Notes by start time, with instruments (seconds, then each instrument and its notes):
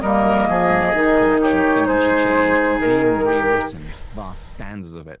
0.00 bassoon G3, clarinet A#3, oboe A#4, flute D#5
0.49 bassoon F3, oboe G#4
0.94 bassoon D#3, clarinet D#4
1.41 oboe G4, flute C#5
1.86 bassoon G#3, oboe G#4, flute C5
2.78 bassoon D#3, flute A#4
3.24 oboe G4